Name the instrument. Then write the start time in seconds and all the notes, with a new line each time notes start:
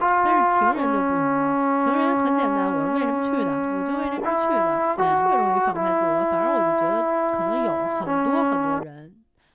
trombone
0.00 F4
0.75 C#4
4.24 E4
4.98 F#4
5.74 E4
8.05 C#4